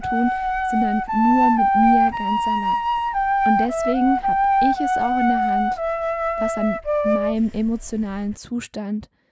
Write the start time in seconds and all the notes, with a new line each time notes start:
0.00 F#5
1.07 A5
1.57 G5
2.11 A#5
3.13 G5
3.68 E5
3.93 F#5
4.22 G5
4.75 F#5
5.76 E5
6.84 D5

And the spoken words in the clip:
tun, sondern nur mit mir ganz allein. Und deswegen habe ich es auch in der Hand, was an meinem emotionalen Zustand